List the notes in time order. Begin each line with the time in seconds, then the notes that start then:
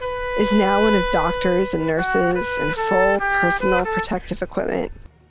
0.00 B4
1.96 F#4
2.34 B4
2.76 A4
3.18 G4
3.60 B4
3.84 A4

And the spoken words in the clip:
is now one of doctors and nurses and full personal protective equipment.